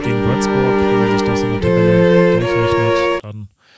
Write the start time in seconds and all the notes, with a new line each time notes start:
0.00 G3 D4 G4 A#4
1.60 F3 F4 A4 C5
2.40 A#3 A#4 C#5